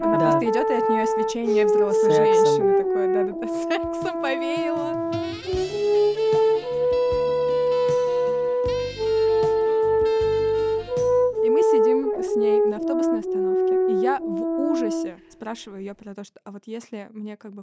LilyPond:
\new Staff \with { instrumentName = "horn" } { \time 4/4 \tempo 4 = 127 e'4 a'2 gis'4 | a'4. g'8 fis'4 e'4~ | e'2.~ e'8 fis'8 | gis'4 a'4 b'2~ |
b'2. a'4~ | a'2. b'4 | a'4. gis'16 fis'16 gis'4 e'4 | fis'2 e'2 | }